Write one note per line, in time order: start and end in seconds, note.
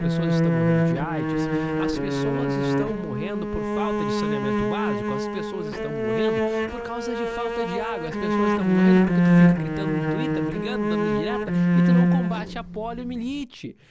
0.00 0.95 E3
0.99 1.94 D#3
1.95 2.86 C#3
2.86 5.72 G#3
5.75 6.69 A3
6.69 8.12 A#3
8.12 8.60 G#3
8.60 9.07 F#3
9.08 9.55 F3
9.56 10.51 D#3
10.53 11.46 G#3
11.46 12.42 F3